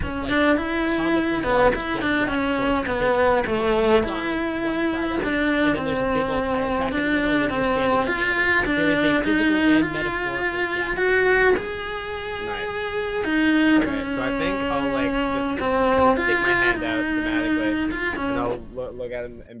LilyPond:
\new Staff \with { instrumentName = "cello" } { \time 4/4 \tempo 4 = 104 cis'8 d'8 e'4. b8 e'8 d'8 | cis'4 b4 a4 e'4~ | e'4 d'4 c'2 | d'4 c'4 f'4 d'4 |
dis'4 f'2 fis'4 | gis'2. dis'4 | cis'2. c'4 | f'4 dis'2 f'8 cis'8 | }